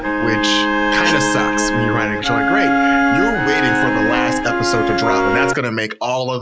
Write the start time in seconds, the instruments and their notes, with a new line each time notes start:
0.00 cello G#3, clarinet D#4 G#5, oboe C5
2.22 cello C#4, clarinet C#4 F5, oboe G#4
3.32 cello C4, clarinet D#4 F#5
3.94 clarinet G#5
4.43 cello C#4, clarinet F4 F5
5.01 clarinet F#4, oboe A#4